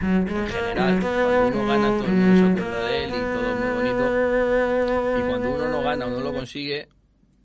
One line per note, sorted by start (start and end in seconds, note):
0.01 0.27 F#3
0.28 0.49 G#3
0.49 0.75 A#3
0.78 1.01 F#3
1.01 1.52 B3
1.52 2.03 G#3
2.06 2.57 F#3
2.58 3.09 A#3
3.09 6.42 B3